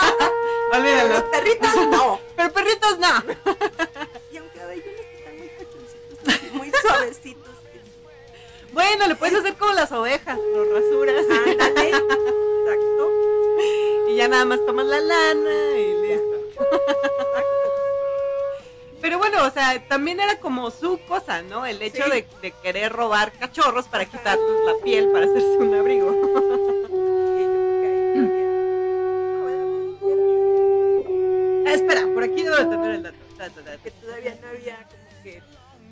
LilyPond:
\new Staff \with { instrumentName = "horn" } { \time 4/4 \tempo 4 = 58 ais'4. a'8 ais'2~ | ais'1~ | ais'2 gis'2~ | gis'1 |
cis''2 b'2~ | b'2.~ b'8 a'8 | g'2 fis'2~ | fis'4 g'4 fis'4. e'8 | }